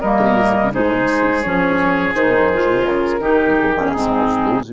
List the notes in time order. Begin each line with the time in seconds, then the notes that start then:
0.00 G3 A#3 A#4 D#5
0.71 G#3 D#4 G#4 C5
1.42 F3 C#4 C#5
2.14 D#3 D#4 C5
2.53 F4
2.84 C#3 A#4
3.19 D#3 D#4 G4
3.58 G#4
3.76 C#4
3.91 G#2 C4 D#4